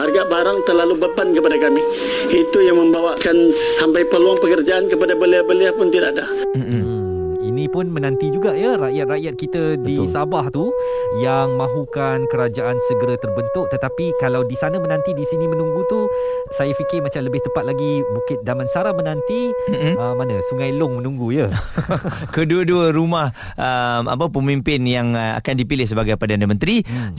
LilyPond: \new Staff \with { instrumentName = "horn" } { \time 4/4 \tempo 4 = 91 cis''8 b'4 ais'16 gis'16 ais'4 b'4~ | b'4 ais'4 b'4 a'4~ | a'4. g'8 fis'2 | g'2 fis'2 |
b'2 ais'4 b'4 | cis''4 b'4 cis''4 b'4~ | b'4 cis''4 b'2 | cis''4 b'2. | }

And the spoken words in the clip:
Harga barang terlalu beban kepada kami. Itu yang membawakan sampai peluang pekerjaan kepada belia-belia pun tidak ada. Mm-hmm ini pun menanti juga ya rakyat-rakyat kita di Betul. Sabah tu yang mahukan kerajaan segera terbentuk tetapi kalau di sana menanti di sini menunggu tu saya fikir macam lebih tepat lagi Bukit Damansara menanti mm-hmm. uh, mana Sungai Long menunggu ya kedua-dua rumah um, apa pemimpin yang uh, akan dipilih sebagai Perdana Menteri hmm.